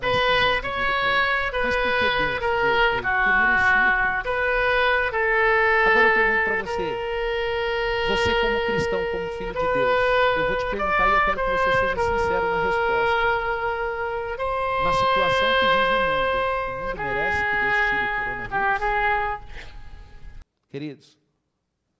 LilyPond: \new Staff \with { instrumentName = "oboe" } { \time 4/4 \tempo 4 = 99 b'4 cis''4. b'4. | ais'4 fis'2 b'4~ | b'8 a'2~ a'8 ais'4~ | ais'2.~ ais'8. b'16~ |
b'4.~ b'16 d''4 c''4 ais'16~ | ais'2.~ ais'8. c''16~ | c''1 | gis'2~ gis'8 g'8 gis'4 | }